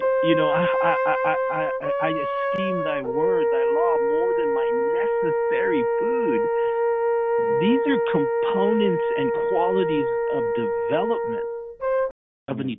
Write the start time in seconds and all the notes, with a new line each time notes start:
0.00 C5
1.82 C#5
3.04 A#4
11.80 C5